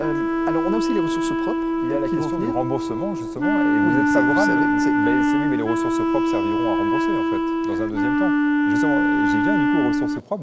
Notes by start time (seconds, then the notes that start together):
0.00 E4
3.38 D4
5.64 E4
7.92 D4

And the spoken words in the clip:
Euh, alors on a aussi les ressources propres. Il y a la question du remboursement, justement, et vous oui, êtes favorable. Vous savez, mais, oui, mais les ressources propres serviront à rembourser, en fait, dans un deuxième temps. Justement, j'y viens du coup aux ressources propres.